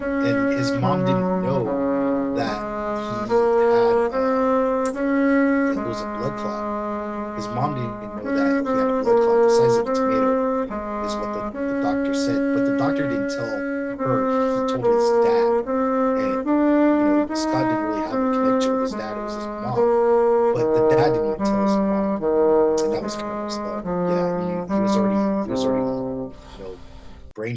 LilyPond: \new Staff \with { instrumentName = "bassoon" } { \time 4/4 \tempo 4 = 73 cis'4 fis4 cis4 gis4 | ais4 c'4 cis'4 gis4~ | gis2 cis'8 c'8 ais4 | c'4 gis4 cis'2~ |
cis'4 c'4 ais4 c'4 | d'4 dis'4 c'4 gis4 | ais4 dis4 g4 dis4 | gis4 f4 g4 c4 | }